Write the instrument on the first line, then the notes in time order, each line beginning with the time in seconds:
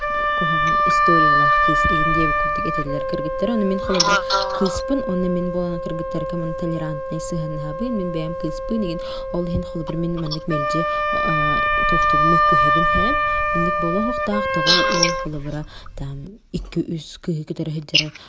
oboe
0.00 D5
2.86 C5
10.49 D5
14.31 C5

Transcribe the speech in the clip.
кухаган историялах кыз игинде курдик этелер кыргыттар оны мен холобыр кыспын оны мен болан кыргыттарга мен толерантный сыганнабын мен бәм кыспын igen ол хин холобыр мен маннык мелже тохту мөккү хебин хеп инник боло хохтак того ол холобыра там 200 кыгытар хеджера